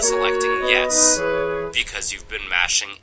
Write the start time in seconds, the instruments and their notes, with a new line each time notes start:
0.00 bassoon A#3, clarinet F#4, flute C#5, oboe C#5
0.59 bassoon B3, flute D#5
0.88 clarinet D#4, oboe B4
1.14 bassoon E3, clarinet G#4, flute C#5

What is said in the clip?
selecting yes. Because you've been mashing